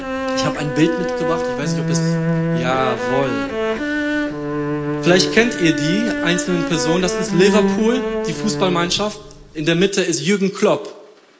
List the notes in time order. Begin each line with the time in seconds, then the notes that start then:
0.00 C4
0.56 B3
1.62 E3
2.75 A3
2.97 B3
3.23 C#4
3.49 A3
3.77 D4
4.30 D3
5.40 D4
6.47 C#4
6.71 B3
7.01 A3
7.28 G3
7.78 A3
8.32 D3